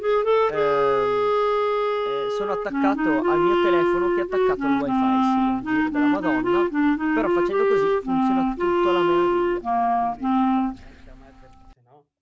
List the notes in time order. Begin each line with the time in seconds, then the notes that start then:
0.00 G#4
0.24 A4
0.53 G#4
2.69 C#4
2.94 D#4
3.21 F4
4.28 F#4
4.56 C#4
4.84 C4
5.62 D#4
5.90 D4
6.19 D#4
6.42 F4
6.70 D4
6.96 D#4
7.23 F4
7.49 G4
8.02 C4
8.57 F4
9.61 A#3
10.19 C4